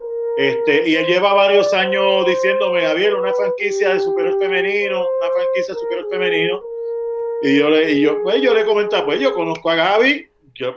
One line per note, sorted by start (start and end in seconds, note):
0.00 0.90 A#4
0.92 1.22 C5
1.23 1.79 D5
1.79 2.99 C5
3.00 3.58 B4
3.58 4.78 G4
4.80 5.70 C5
5.72 6.00 A#4
6.00 6.60 G#4
6.60 7.80 A#4
7.80 9.60 G#4